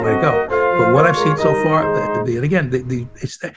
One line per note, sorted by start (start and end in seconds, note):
0.00 0.28 C4
0.00 0.48 F#4
0.00 0.22 A4
0.00 0.48 D#5
0.25 0.49 A#3
0.25 0.47 A#4
0.48 0.71 A3
0.48 1.38 F4
0.48 1.15 C5
0.48 0.95 F5
0.71 0.93 F3
0.94 1.15 A#3
0.94 1.37 C#5
1.15 1.37 G#3
1.15 1.27 A#4
1.27 1.35 G#4
1.35 1.60 G3
1.35 2.28 D#4
1.35 1.80 A#4
1.35 1.81 D#5
1.60 1.83 D#3
1.81 2.28 G#3
1.81 2.26 G#4
1.81 2.26 C5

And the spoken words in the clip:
way to go. But what i've seen so far and again the, the it's